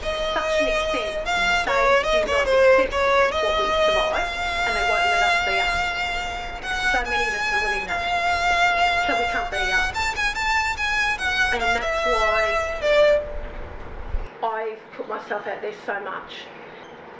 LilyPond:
\new Staff \with { instrumentName = "violin" } { \time 4/4 \tempo 4 = 145 dis''2. f''4 | cis''4 dis''8 cis''8 c''4 cis''4 | dis''2 f''2~ | f''1 |
fis''4 gis''2 f''4~ | f''2. fis''4 | a''8 gis''8 a''4 gis''4 fis''4 | f''8 e''2~ e''8 d''4 | }